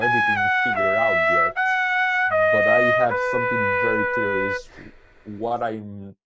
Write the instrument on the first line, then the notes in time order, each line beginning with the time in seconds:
trumpet
0.00 G#5
0.36 F#5
0.75 E5
1.55 F#5
2.30 D#5
3.09 B4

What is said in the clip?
everything figured out yet, but I have something very clear is what I'm